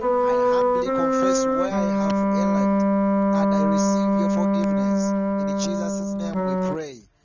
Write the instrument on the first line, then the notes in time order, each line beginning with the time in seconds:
bassoon
0.00 B3
0.84 C4
1.70 G3
6.33 F#3